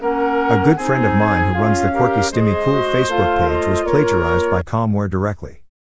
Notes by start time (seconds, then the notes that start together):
0.00 A#3 C#4 A#4 F#5
0.76 C4 D#4 G#4 G#5
1.52 C#4 F4 F5
1.92 G4 A#4
2.31 G#3 G#4 C5 D#5
2.69 F#4
3.07 A3 F4 F5
3.48 D#5
3.84 A#3 A#4 C#5